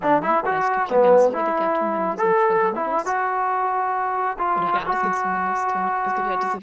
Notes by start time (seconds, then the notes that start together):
0.02 D4
0.22 E4
0.45 F#4
0.89 B3
1.33 E4
2.18 A4
2.75 E4
3.05 F#4
4.38 F4
4.85 F#4